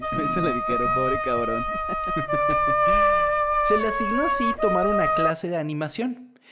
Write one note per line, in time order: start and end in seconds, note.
0.00 2.28 D#5
2.28 3.79 D5
3.79 4.55 C#5
4.57 5.30 D#5